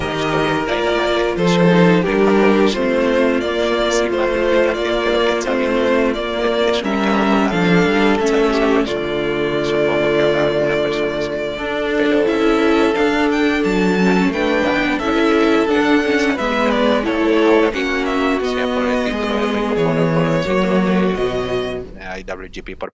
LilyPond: <<
  \new Staff \with { instrumentName = "violin" } { \time 4/4 \tempo 4 = 88 dis''4 d''4 c''4 ais'4 | c''4 d''4 c''4 d''4 | c''4 d''4 e''4 f''4 | e''4 d''2.~ |
d''2 e''4 f''8 g''8 | a''4 g''4 e''4 fis''4 | e''8 d''8 cis''4 fis''8 e''8 dis''4~ | dis''4 cis''2 dis''4 | }
  \new Staff \with { instrumentName = "violin" } { \time 4/4 ais'2 a'4 g'4 | f'1~ | f'2 ais'4 a'4~ | a'8 g'8 f'2.~ |
f'4 a'2.~ | a'4 b'4 a'2 | b'4 a'4 fis'2 | gis'2 fis'2 | }
  \new Staff \with { instrumentName = "viola" } { \time 4/4 g'4 f'4. dis'8 d'4 | c'4 ais4 f4 ais4 | c'4 ais4 cis'4 d'4 | cis'4 a2.~ |
a4 d'4 e'4 d'4~ | d'8 cis'8 d'4 e'4 d'8 cis'8 | b4 e'4 cis'4 b4~ | b2 ais4 fis4 | }
  \new Staff \with { instrumentName = "cello" } { \time 4/4 dis4 ais4 f4 g4 | a4 ais4 a4 ais4 | a4 ais4 g4 f8 g8 | a4 d2.~ |
d4 d'4 cis'4 d'4 | fis4 a8 b8 cis'4 d'4 | gis4 a4 ais4 b4 | gis4 e4 fis4 b,4 | }
>>